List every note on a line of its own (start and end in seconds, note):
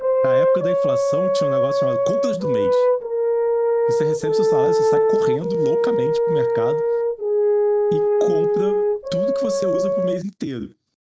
0.00 0.59 C5
0.59 2.39 C#5
2.41 3.01 B4
3.01 4.21 A#4
4.21 5.41 A4
5.41 7.18 A#4
7.18 8.98 G#4
9.03 10.22 C#5